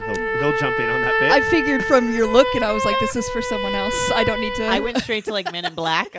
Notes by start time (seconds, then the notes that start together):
0.00 A4
2.22 B4
2.67 C5
3.15 B4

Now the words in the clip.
He'll mm. he'll jump in on that bit. I figured from your look, and I was like, this is for someone else. I don't need to. I went straight to like Men in Black.